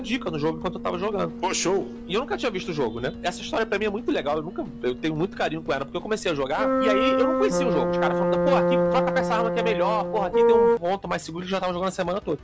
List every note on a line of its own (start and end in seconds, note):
0.00 6.56 A#3
6.56 7.49 C4
7.49 10.30 F3
10.32 10.77 A#3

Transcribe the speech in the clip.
dica no jogo enquanto eu tava jogando. Pô, show. E eu nunca tinha visto o jogo, né? Essa história pra mim é muito legal. Eu nunca. Eu tenho muito carinho com ela, porque eu comecei a jogar e aí eu não conhecia o jogo. Os caras falando, pô, aqui troca pra essa arma que é melhor, porra, aqui tem um ponto mais seguro que já tava jogando a semana toda.